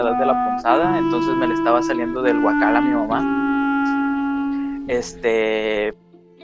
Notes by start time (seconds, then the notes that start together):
0.00 B3
0.64 E4
2.19 D4
3.08 C#4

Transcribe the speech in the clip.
edad de la punzada, entonces me le estaba saliendo del guacal a mi mamá. Este,